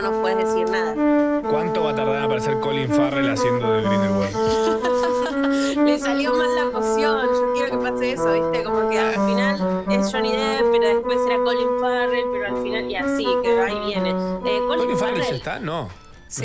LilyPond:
\new Staff \with { instrumentName = "bassoon" } { \time 4/4 \tempo 4 = 125 a2 d'4 a4~ | a2 d'8 cis'8 b8 a8 | g4 a4 b4 cis'4 | d'8 cis'8 b4 a4 b4 |
b,4 e4 a4 g4 | fis8 g8 a4 ais4 b4~ | b2 b,4 cis'8 b8 | ais8 gis8 fis4 b2 | }